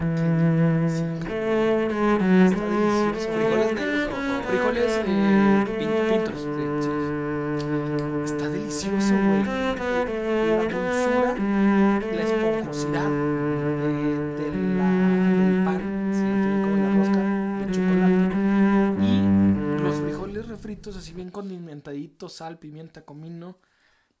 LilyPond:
\new Staff \with { instrumentName = "cello" } { \time 4/4 \tempo 4 = 95 e2 a4 gis8 fis8 | gis4 a4 d'8 cis'8 b8 a8 | g4 a4 d2~ | d2 g4 c'8 b8 |
a4 b4 g4 a4 | d2. fis4~ | fis4 g2. | fis4 g4 g,4 d4 | }